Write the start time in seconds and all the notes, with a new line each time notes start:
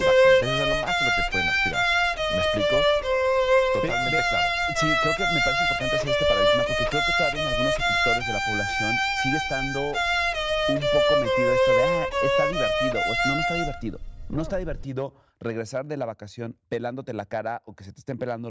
0.00 C5
0.42 D#5
0.86 F5
1.31 G5
1.72 F5
2.16 D#5
2.58 D5
3.02 C5
3.89 F5
4.75 E5
5.18 F5
5.80 D#5
6.06 D5
6.66 D#5
6.91 F5
7.35 D#5
7.78 F5
8.20 G5
9.94 F5
10.34 D#5
10.81 D5
11.24 C5
12.11 C#5
12.52 D#5
12.94 F5